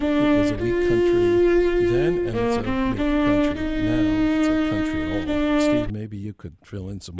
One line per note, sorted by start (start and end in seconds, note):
0.00 0.56 D4
0.59 2.33 F4
2.33 2.63 A#3
2.65 2.94 C4
2.97 3.55 D4
3.55 5.26 D#4
5.26 5.85 D4